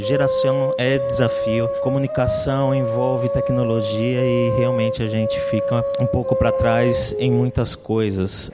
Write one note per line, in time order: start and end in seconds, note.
0.00 0.81 C5
0.81 2.06 C#5
2.06 2.47 D#5
2.47 4.14 C#5
4.14 4.97 C5
5.02 6.22 C#5
6.22 7.05 C5
7.07 7.49 G#4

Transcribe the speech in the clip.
Geração é desafio. Comunicação envolve tecnologia e realmente a gente fica um pouco para trás em muitas coisas.